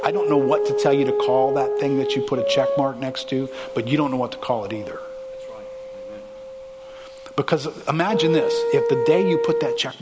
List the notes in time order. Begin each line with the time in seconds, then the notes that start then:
0.00 G#4
2.33 C#5
2.90 C5
8.09 A#4